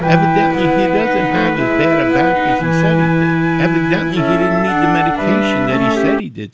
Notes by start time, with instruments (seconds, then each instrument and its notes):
0.00 double bass E3, viola E4, trumpet B4, flute G5
0.52 double bass B3, flute F#5
1.03 viola D#4
1.33 double bass A3
1.57 double bass G#3, viola E4, flute E5
2.08 double bass B3, flute F#5
2.34 viola D#4
2.59 double bass E3, viola E4, flute G#5
4.14 double bass C#4, trumpet A4, flute E5
4.65 double bass D4, viola D4, flute F#5
5.16 double bass G3, trumpet B4, flute E5
5.68 double bass A3, viola C#4, trumpet A4
5.96 trumpet G4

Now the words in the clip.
Evidently he doesn't have as bad a back as he said he did. Evidently he didn't need the medication that he said he did.